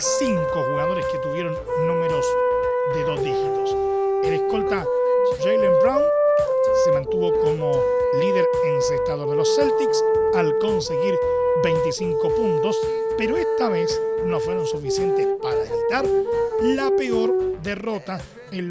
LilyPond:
\new Staff \with { instrumentName = "horn" } { \time 4/4 \tempo 4 = 109 c''2. b'4~ | b'4.~ b'16 g'2~ g'16~ | g'8. b'4 c''4 d''4 c''16~ | c''8. a'4 b'2~ b'16~ |
b'8. a'2. b'16~ | b'4.~ b'16 a'2~ a'16~ | a'2. g'4 | a'8 ais'8 g'8 ais'8 a'8 g'8 fis'4 | }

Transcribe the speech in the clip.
5 jugadores que tuvieron números de dos dígitos. El escolta Jalen Brown se mantuvo como líder encestador de los Celtics al conseguir 25 puntos, pero esta vez no fueron suficientes para evitar la peor derrota en